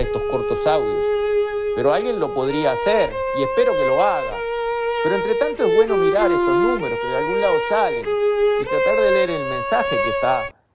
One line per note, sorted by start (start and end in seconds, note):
0.02 2.48 G#4
2.48 3.10 A#4
3.11 4.31 C5
4.31 5.55 A#4
5.58 5.88 A4
5.88 6.18 G4
6.18 6.79 F4
6.79 8.03 A#4
8.04 8.66 G#4
8.66 9.26 C5
9.26 10.50 C#5